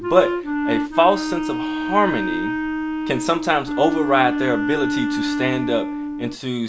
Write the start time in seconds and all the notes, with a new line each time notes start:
0.00 F4
0.42 D4
0.88 D#4
3.64 D4